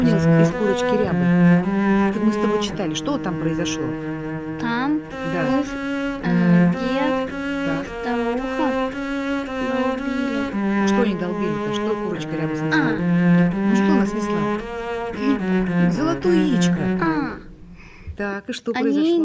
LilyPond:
\new Staff \with { instrumentName = "cello" } { \time 4/4 \tempo 4 = 111 e4 b4 f4 g4 | gis4 dis2.~ | dis4. c'4 cis'4 f8~ | f8 c'4 cis'4 ais4 c'8~ |
c'8 cis'4 c'4 cis'4 g8~ | g8 gis2 dis4. | f4 g4 gis4 ais4 | gis8 fis8 f8 cis8 fis8 f8 fis8 dis8 | }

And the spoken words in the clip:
понял из, курочки рябы? Ты- мы с тобой читали, что там произошло? Там Да. мы э, дед, Так. старуха долбили. Что они долбили-то? Что курочка ряба снесла? А, Ну что она снесла? не помню. Золотое яичко. А, Так, и что они произошло?